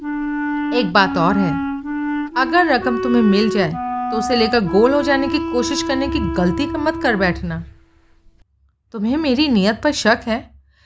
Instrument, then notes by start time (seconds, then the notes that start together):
clarinet
0.00 D4
0.93 C#4
1.82 D4
2.31 E4
2.78 F#4
3.68 B3
4.63 E4